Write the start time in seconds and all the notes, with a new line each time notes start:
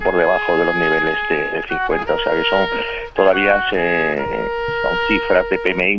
0.00 G#4
1.69 F#4
1.89 G#4
2.05 A#4
3.15 G#4
3.31 F#4
3.75 G#4
4.17 A#4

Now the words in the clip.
por debajo de los niveles de, 50, o sea que son todavía se, son cifras de PMI